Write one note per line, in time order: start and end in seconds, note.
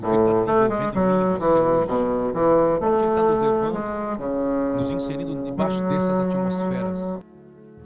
0.02 0.46 A2
0.46 0.68 A3
0.68 0.92 G#3
0.94 1.39 F#3
1.39 1.85 E3
1.87 2.33 B2
2.34 2.80 E3
2.80 3.72 A3
3.72 4.17 G#3
4.17 5.56 C#3
5.56 7.19 F#3